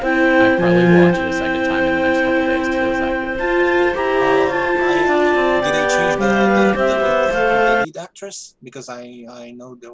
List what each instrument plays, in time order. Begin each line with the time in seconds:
0.00 cello C4, viola E4, clarinet C5 G5
0.57 cello F3, viola F4, clarinet G#5
1.11 cello C4, viola E4, clarinet G5
3.38 viola F4, cello F4, clarinet A5
3.94 cello E4, viola G4, clarinet A#5
4.48 cello F4, viola F4, clarinet A5
4.80 cello E4
5.07 cello D4, clarinet D5
5.35 cello C4
5.61 cello B3, viola G4, clarinet G5
6.17 cello G3, clarinet C5 F5
6.48 clarinet B4
6.73 cello C4, clarinet C5 E5
7.00 cello B3
7.31 cello A3, viola A4, clarinet F5